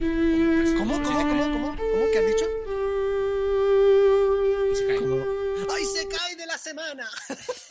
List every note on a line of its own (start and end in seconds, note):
0.00 0.88 E4
0.88 1.76 D4
1.78 2.65 A4
2.65 6.18 G4